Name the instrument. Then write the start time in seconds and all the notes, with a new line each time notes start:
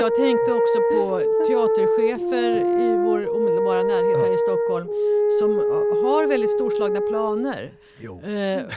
horn
0.00 A#4
1.08 A4
2.15 F4
3.23 A#4
4.84 G#4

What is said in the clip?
jag tänkte också på teaterchefer i vår omedelbara närhet här i Stockholm som eh, har väldigt storslagna planer. Jo. Eh,